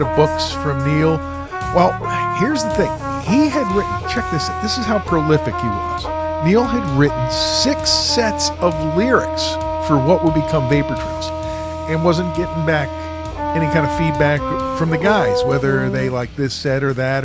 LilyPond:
\new Staff \with { instrumentName = "trombone" } { \time 4/4 \tempo 4 = 119 dis'4 cis'2 fis'4 | f'4 dis'4 cis'8 dis'8 f'4 | fis'2 f'8 dis'8 f'4 | dis'4 cis'4 dis'2 |
d'4 dis'2.~ | dis'1~ | dis'2~ dis'8 d'4.~ | d'8 c'4 b16 a16 b4 g4 | }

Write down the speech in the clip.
of books from Neil. Well, here's the thing. He had written, check this out. This is how prolific he was. Neil had written six sets of lyrics for what would become Vapor Trails and wasn't getting back any kind of feedback from the guys, whether they like this set or that